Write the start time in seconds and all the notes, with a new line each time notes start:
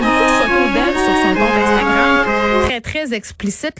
0.00 C4 D#4 D#5 G#5
0.46 C#4 F4 C#5
0.72 D#4
0.81 F4
0.92 D#4 F#4 A#5
1.34 G#3 G#4 C5 G#5
1.60 F#5
1.80 C#4 C#5 F5
2.24 G#3 C5 D#5
2.48 F#4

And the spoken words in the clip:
Beaucoup de photos d'elle sur son compte Instagram, très, très explicite.